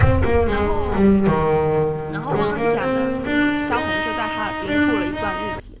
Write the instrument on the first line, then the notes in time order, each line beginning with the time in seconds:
double bass
0.00 C4
0.24 A#3
0.47 G#3
0.95 G3
1.26 D#3
2.34 G#3
2.56 A#3
2.78 C4
3.26 D4
3.74 D#4
4.67 D4
5.13 D#4